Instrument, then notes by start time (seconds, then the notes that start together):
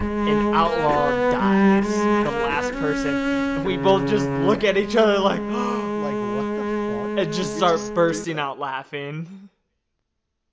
cello
0.00 G#3
0.66 A#3
0.95 B3
1.39 G3
1.82 G#3
2.26 A#3
2.53 B3
2.73 C#4
3.67 C#3
4.59 G#3